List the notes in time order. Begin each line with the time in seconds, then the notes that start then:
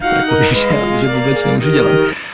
0.00 D#4 F#4 F5 F#5
0.26 A#4 D#5
0.52 G#3 B4 F5
0.81 F4
1.05 A#3 A#4 D5
1.32 G#4
1.59 D#3 G4 A#4 D#5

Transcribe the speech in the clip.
To jako vím, že, že vůbec nemůžu dělat.